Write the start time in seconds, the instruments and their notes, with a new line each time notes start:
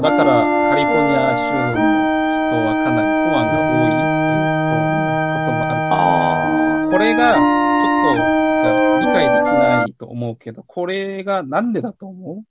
0.00 trombone D4, tuba D4, horn F4, trumpet F5
0.87 tuba A#3, horn A#4
1.74 tuba D#4, trombone D#4, trumpet G5
3.48 tuba D#3
6.43 tuba D#4
6.90 trumpet G#5
7.31 tuba D4, trombone F4, trumpet A#5
8.15 trombone D#4, tuba D#4, trumpet G5
8.62 horn C5
9.01 tuba B3, trombone D4, horn D5
9.45 trumpet F5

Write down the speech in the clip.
だから、カリフォルニア州の人はかなり不安が多いということになこともあるけど、これがちょっとなんか理解できないと思うけど、これがなんでだと思う？